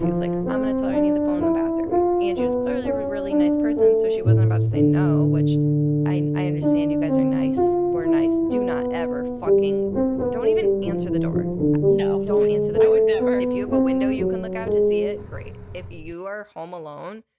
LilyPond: \new Staff \with { instrumentName = "tuba" } { \time 4/4 \tempo 4 = 127 f4 c'4 d'4 e'4 | f'4 b4 cis'4 d'4 | a4 a,4 d2~ | d2 d'4 c'4 |
f'4 e'4 b2 | g4 c'8 b8 a8 g8 f8 e8 | f8 d8 g4 gis4 a4 | b4 c'4 fis4 gis4 | }